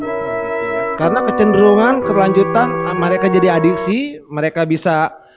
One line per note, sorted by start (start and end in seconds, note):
0.00 1.01 C#4
0.00 1.01 E4
0.00 0.99 A#4
0.00 0.98 E5
0.99 2.01 B3
0.99 2.00 F#4
0.99 2.96 B4
0.99 1.98 D5
2.01 2.99 E3
2.01 2.96 G4
2.01 3.92 C#5
2.96 3.92 F#3
2.96 3.45 F#4
2.96 3.92 A#4
3.45 3.92 E4